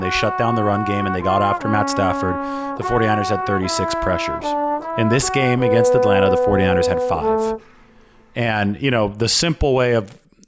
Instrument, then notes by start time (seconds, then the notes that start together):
trombone
0.00 F#4
1.21 F4
1.60 C#4
2.82 F#4
3.62 E4
4.42 D4
4.81 E4
5.21 F#4
5.57 B3
7.19 A3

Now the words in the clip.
they shut down the run game and they got after Matt Stafford, the 49ers had 36 pressures. In this game against Atlanta, the 49ers had five. And, you know, the simple way of